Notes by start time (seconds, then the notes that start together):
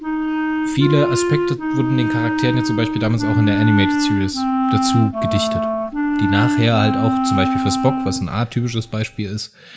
0.00 D#4
0.78 F4
1.56 D#4
3.16 D4
4.32 C4
5.11 A3
5.91 D4
6.69 C4